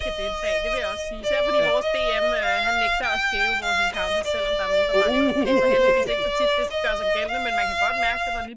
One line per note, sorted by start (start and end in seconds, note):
0.00 1.20 D#5
1.23 1.82 D5
1.82 2.41 D#5
2.41 3.02 F5
3.02 3.62 G5
3.62 3.92 F5
3.93 4.24 D#5
4.24 5.44 D5
5.44 6.05 C5
6.07 6.67 D5
6.70 7.28 D#5
7.28 8.48 F5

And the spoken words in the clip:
kan deltage. Det vil jeg også sige. Især fordi Ja. vores DM, øh, han nægter at scale vores encounters, selvom der er nogen, der mangler. Uh. Det er så heldigvis ikke så tit, det gør sig gældende, men man kan godt mærke, at der lige